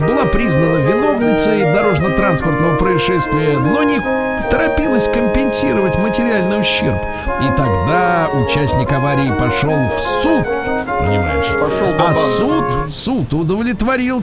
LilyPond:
<<
  \new Staff \with { instrumentName = "trumpet" } { \time 4/4 \tempo 4 = 149 dis''2. g''4 | f''4 dis''4 d''4 c''4~ | c''4 gis''2 g''4 | gis''1~ |
gis''2. ais''4~ | ais''2 gis''4 fis''4 | gis''2 fis''4 f''4~ | f''4 dis''2 cis''4 | }
  \new Staff \with { instrumentName = "horn" } { \time 4/4 ais'4 c''4. d''8 dis''4 | d''4 c''4 ais'2 | a'4 ais'4 c''4 cis''4 | c''1~ |
c''2 cis''2~ | cis''2~ cis''8 b'8 ais'4 | dis''8 cis''8 c''4 ais'4 gis'4 | ais'2 gis'2 | }
  \new Staff \with { instrumentName = "trombone" } { \time 4/4 g'2 gis'4 ais'4~ | ais'8 gis'8 g'4 f'2~ | f'2 dis'2~ | dis'1~ |
dis'2 f'2 | fis'4 cis'8 dis'8 f'4 fis'8 f'8 | dis'4 f'8 dis'8 cis'8 dis'8 f'8 dis'8 | cis'2 c'4 f'4 | }
  \new Staff \with { instrumentName = "tuba" } { \time 4/4 dis'8 cis'8 c'8 ais8 gis8 g8 dis4 | ais4 c'4 d'8 dis'8 f'4 | dis'4 d'4 c'4 ais4 | gis1~ |
gis2 cis'8 c'8 ais8 gis8 | fis8 gis8 ais8 b8 cis'4 dis'8 cis'8 | c'8 ais8 gis4 ais8 c'8 cis'8 c'8 | ais8 gis8 fis4 gis4 cis4 | }
>>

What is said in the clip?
была признана виновницей дорожно-транспортного происшествия, но не торопилась компенсировать материальный ущерб. И тогда участник аварии пошел в суд, понимаешь? Пошел А суд, суд удовлетворил